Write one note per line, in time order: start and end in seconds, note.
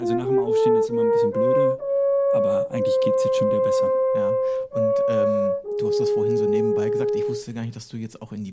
0.00 0.23 F4
0.23 0.44 G4
0.44 0.88 A4
0.88 1.32 A#4
1.32 1.77 C5
1.79 2.69 C#5
2.70 4.71 C5
4.71 5.61 C#5
5.64 7.44 G#4